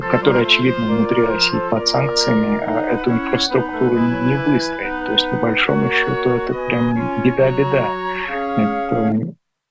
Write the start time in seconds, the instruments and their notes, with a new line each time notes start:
0.00 bassoon F3, clarinet F4, oboe A4, flute C5
0.20 bassoon G3, oboe A#4
0.42 bassoon A3, oboe C5
0.64 bassoon F3
0.86 bassoon A#3, flute D5
1.09 oboe A#4
1.30 bassoon F3, flute C5
1.52 oboe A4
1.73 bassoon A#3, oboe A#4, flute D5
2.60 bassoon D#4, clarinet D#4, flute F#5
2.87 oboe B4
3.03 bassoon C#4, clarinet E4, oboe C#5
3.47 bassoon B3, clarinet D#4, oboe B4
3.72 bassoon A3
3.91 bassoon G#3, clarinet E4, flute G#5
4.10 bassoon F#3
4.34 bassoon E3
4.80 bassoon B3, clarinet D#4, flute F#5
5.63 bassoon A#3, clarinet F#4, oboe C#5
6.51 bassoon B3, oboe D#5, flute G#5
6.93 bassoon C#4, clarinet F4, oboe C#5
7.38 bassoon F#3, clarinet F#4, flute A#5
8.27 bassoon C#4, clarinet G#4, flute F5